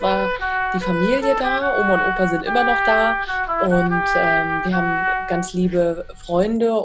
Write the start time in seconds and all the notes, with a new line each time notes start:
0.00 B4
0.39 F#4
0.80 B4
1.21 A4
1.42 G4
1.60 F#4
2.45 G4
3.27 F#4
3.47 E4
3.70 F#4
3.89 G4
4.71 F#4